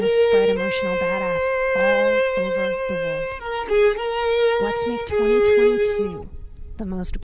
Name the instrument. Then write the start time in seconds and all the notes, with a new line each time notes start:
violin
0.00 A#4
0.56 C5
3.39 A#4
3.68 G#4
3.96 A#4
5.08 G#4